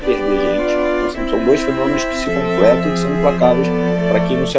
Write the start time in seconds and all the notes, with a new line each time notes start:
0.00 B3 D4 G4 D5
0.57 F4
1.14 C4 E4 E5
2.26 F3 A4
2.83 G#4
3.40 B3 A4 D5
3.95 A3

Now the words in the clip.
perder gente. Então, são dois fenômenos que se completam que são implacáveis para quem não se